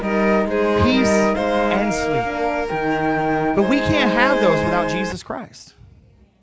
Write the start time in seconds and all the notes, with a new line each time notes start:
0.00 G3 D#4 A#4 D#5
0.45 G#3 G#4 C5
0.90 G3 A#4 D#5
1.34 G#3 C5 F5
1.80 A#3 A#4
2.24 D4
2.67 D#3 D#4 G5
3.54 G#3 C5 G#5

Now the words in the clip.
Peace and sleep. But we can't have those without Jesus Christ.